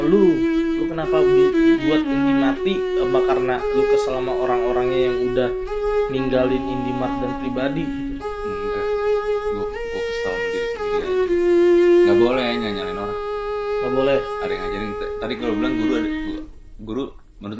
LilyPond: \new Staff \with { instrumentName = "viola" } { \time 4/4 \tempo 4 = 117 e'2 fis'4 e'8 dis'8 | cis'4 fis'2 gis'4 | fis'2. gis'4 | cis'1 |
gis'2. ais'4~ | ais'4 gis'8 fis'8 f'2 | gis'1~ | gis'2 dis'2 | }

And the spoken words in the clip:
lu. Lu kenapa bi- buat Indimati? Apa karena lu kesel sama orang-orangnya yang udah ninggalin Indimart dan pribadi gitu? Enggak. Gue gue kesel sama diri sendiri aja. Nggak boleh nyanyalin orang. Nggak boleh. Ada yang ngajarin. Tadi kalau bilang guru ada guru menurut